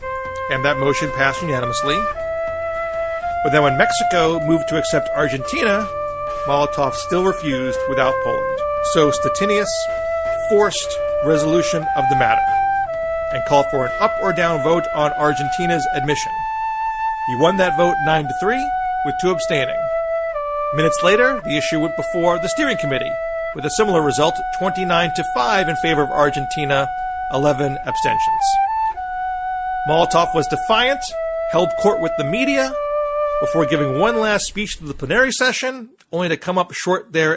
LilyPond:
\new Staff \with { instrumentName = "flute" } { \time 4/4 \tempo 4 = 56 c''4. d''8 e''4 f''4 | e''4 d''2 c''4 | d''4 e''4 d''4 g''4 | e''2 fis''4 a''4~ |
a''8 g''8 fis''4 e''4 d''4 | e''2 fis''2~ | fis''2 a''8 g''16 a''16 fis''4~ | fis''4 e''4. d''4. | }